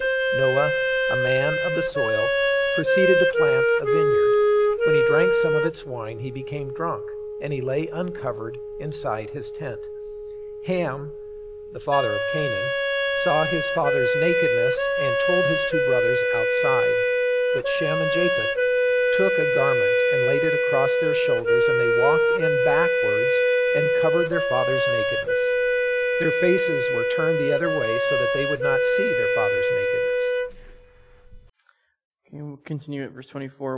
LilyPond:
\new Staff \with { instrumentName = "clarinet" } { \time 4/4 \tempo 4 = 63 c''2 cis''4 c''8 ais'8 | gis'4 ais'4 gis'2~ | gis'1~ | gis'8 cis''2 b'4 cis''8~ |
cis''8 b'2 cis''4 b'8~ | b'2~ b'8 ais'4 b'8~ | b'4. cis''4 b'4.~ | b'4 cis''4 b'2 | }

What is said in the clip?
Noah, a man of the soil, proceeded to plant a vineyard. When he drank some of its wine, he became drunk, and he lay uncovered inside his tent. Ham, the father of Canaan, saw his father's nakedness and told his two brothers outside. But Shem and Japheth took a garment and laid it across their shoulders, and they walked in backwards and covered their father's nakedness. Their faces were turned the other way so that they would not see their father's nakedness. Okay, we'll continue at verse 24.